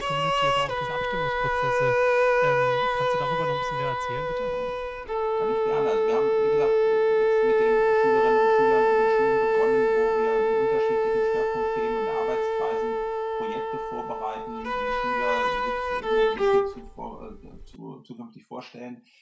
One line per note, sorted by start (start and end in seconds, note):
0.00 0.69 C#5
0.69 5.05 B4
5.07 14.64 A4
14.64 16.01 B4
16.01 16.36 A4
16.38 16.73 G4